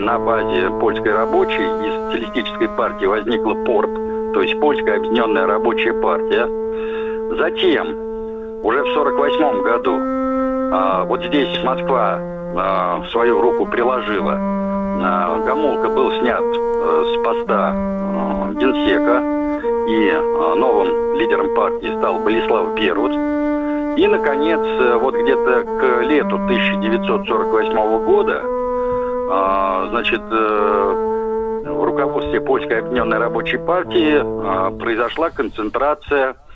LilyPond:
\new Staff \with { instrumentName = "bassoon" } { \time 4/4 \tempo 4 = 55 a,4 a4 gis4 a4~ | a1 | b4 c'4 f2 | ais8 gis8 g4 a4 ais4 |
g4 d'4 ais2 | a4 d'4 a4 ais8 a8 | g4 a4 b4 gis4 | a4 d4 e4 a,4 | }